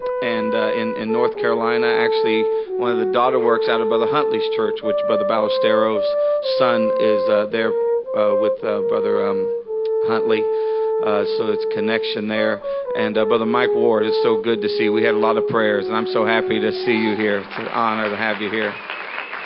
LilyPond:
\new Staff \with { instrumentName = "horn" } { \time 4/4 \tempo 4 = 112 b'2 a'8 gis'8 a'4~ | a'4 fis'4 a'2~ | a'4 d''4 c''4 d''4 | c''2 ais'4 c''4 |
ais'2 a'2~ | a'2. d''8 cis''8 | b'8 a'8 gis'4 a'4 gis'4~ | gis'4 fis'2. | }